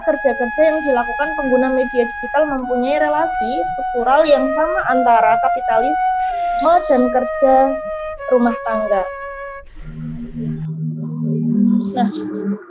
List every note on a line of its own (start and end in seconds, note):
0.00 2.59 G#5
2.60 4.07 F#5
4.07 4.81 D#5
4.83 5.56 F5
5.56 6.30 F#5
6.30 6.67 F5
6.69 8.17 D#5
8.17 9.65 C#5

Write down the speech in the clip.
kerja-kerja yang dilakukan pengguna media digital mempunyai relasi struktural yang sama antara kapitalisme dan kerja rumah tangga. Nah,